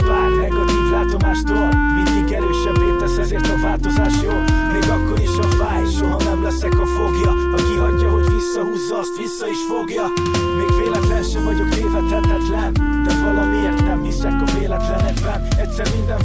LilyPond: \new Staff \with { instrumentName = "clarinet" } { \time 4/4 \tempo 4 = 127 fis'4 f'4. dis'8 d'4~ | d'4 f'2 dis'4 | d'4 dis'2 f'4 | e'8 d'8 e'4 f'2~ |
f'1 | e'4 f'2. | dis'4 e'2 d'4~ | d'2 cis'4 a4 | }